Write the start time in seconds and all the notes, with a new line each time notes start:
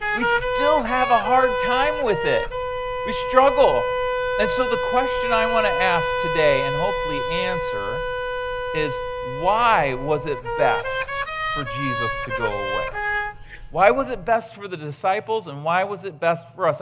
0.00 G#4
0.20 A#4
0.40 B4
0.86 C#5
1.23 B4
2.05 A#4
2.50 B4
10.44 A#4
10.83 C5
11.07 C#5
11.25 D#5
11.65 C#5
12.29 C5
12.39 A#4
12.49 C5
12.92 G#4